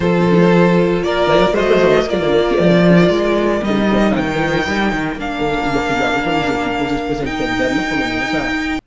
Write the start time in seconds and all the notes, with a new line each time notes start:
0.00 F3 F4 A4 C5
1.02 A#3 A#4 D5
1.53 A3 F#4 C5 D#5
2.03 A#3 F4 A#4 D5
2.59 F3
3.09 G#3
3.62 G3 D#4 D#5
4.15 D#3 G5
4.67 G3
4.92 D#3
5.15 A#3 D4 F5
7.24 D#4 G5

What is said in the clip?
complejidad. Y hay otras personas que no lo tienen, entonces eh, lo importante es, eh, lo que yo hago con mis equipos es pues entenderlo, por lo menos a,